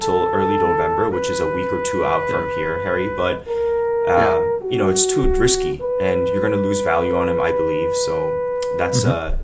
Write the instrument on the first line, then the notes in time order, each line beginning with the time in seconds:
horn
0.00 A4
1.12 B4
3.46 A#4
4.60 F#4
5.79 B4